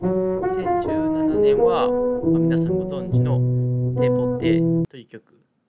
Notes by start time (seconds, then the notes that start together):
0.02 F#3
0.42 F#4
0.64 F4
0.87 D#4
1.33 G#3
1.58 A#3
1.77 B3
2.23 E3
2.67 F#3
3.11 B2
3.96 B3
4.41 E3